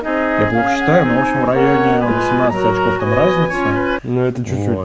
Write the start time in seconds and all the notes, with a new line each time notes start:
0.00 C4 D#4 G#4 D#5
0.51 C#4 F5
0.79 F#5
1.00 C4 D#4 G#5
1.50 A#3 C#4 C#5 F#5
2.00 G#3 F4 B4 G#5
2.49 F#3 F#4 A#4 A#5
2.98 B3 D#5 G#5
3.49 C#4 F4 C#5
3.74 B4